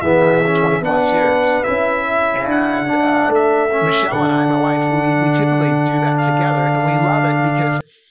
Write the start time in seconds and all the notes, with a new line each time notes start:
0.00 E3 B3 G#4 E5
0.45 C#4
0.80 B3 D4 B4 F#5
1.63 C#4 E4 E5
2.07 A4
2.46 D4 F#5
2.87 D4
3.27 A3
3.34 E5
3.70 C#4
4.11 D3 D4 F#5
6.17 F5